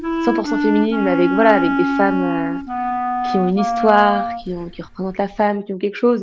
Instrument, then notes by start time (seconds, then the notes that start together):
clarinet
0.00 E4
0.43 D4
0.88 C#4
2.64 B3
3.54 A#3